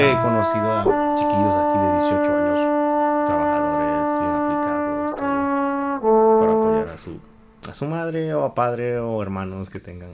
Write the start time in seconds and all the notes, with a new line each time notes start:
0.00 E4
0.88 D4
5.17 C#4
6.00 A3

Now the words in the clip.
he conocido a chiquillos aquí de 18 años, trabajadores, bien aplicados, todo, para apoyar a su, a su madre o a padre o hermanos que tengan.